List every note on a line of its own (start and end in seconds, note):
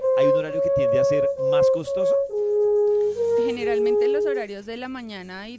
0.00 0.45 C5
0.46 1.35 C#5
1.36 1.81 C5
1.84 2.28 C#5
2.29 3.15 G#4
3.15 3.58 A#4
3.58 4.47 G#4